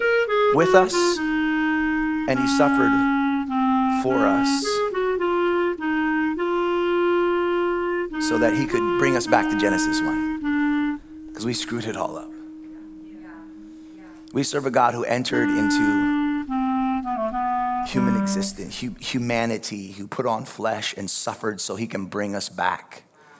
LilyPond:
\new Staff \with { instrumentName = "clarinet" } { \time 4/4 \tempo 4 = 104 ais'8 gis'8 fis'8 f'8 dis'2 | cis'2 c'4 cis'4 | gis'8 fis'8 f'4 dis'4 f'4~ | f'2 dis'4 f'4 |
dis'2 d'4 dis'4~ | dis'1~ | dis'2~ dis'8 d'4.~ | d'8 c'4 b16 a16 b4 g4 | }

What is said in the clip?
with us, and He suffered for us so that He could bring us back to Genesis 1, because we screwed it all up. We serve a God who entered into human existence, humanity, who put on flesh and suffered so he can bring us back